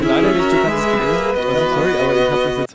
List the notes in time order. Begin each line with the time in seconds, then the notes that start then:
0.00 C#4 E4 G#4 E5
0.35 F#4 A#4
0.65 G#3 G#4 B4
1.03 A#3
1.34 B3 F#4 D#5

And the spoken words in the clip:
beneide will- dich, du kannst es genießen. Also sorry, aber ich habe das jetzt